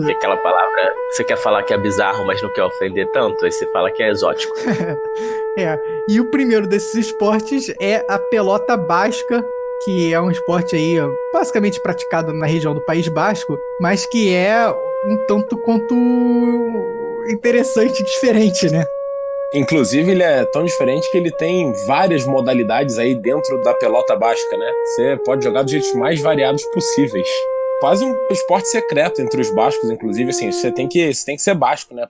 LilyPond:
\new Staff \with { instrumentName = "horn" } { \time 4/4 \tempo 4 = 62 a'4 b'2 a'4~ | a'1 | b'1~ | b'2. c''4 |
ais'2 c''4 cis''4~ | cis''4 c''4 cis''2 | c''4 ais'4 gis'8 g'8 a'8 ais'8 | c''4. ais'8 a'4 f'4 | }